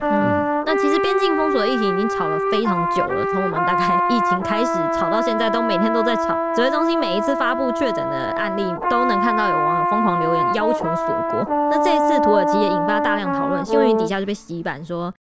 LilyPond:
\new Staff \with { instrumentName = "trombone" } { \time 4/4 \tempo 4 = 136 d'4. g'2~ g'8~ | g'2 f'4 g'4 | f'2 e'2~ | e'1~ |
e'1 | f'1 | dis'8 e'4. d'2~ | d'2 cis'4 a4 | }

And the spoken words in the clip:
嗯，嗯，那其实边境封锁的疫情已经吵了非常久了，从我们大概 疫情开始吵到现在，都每天都在吵。指挥中心每一次发布确诊的案例，都能看到有网友疯狂留言要求锁国。那这一次土耳其也引发大量讨论，新闻云底下就被洗版说。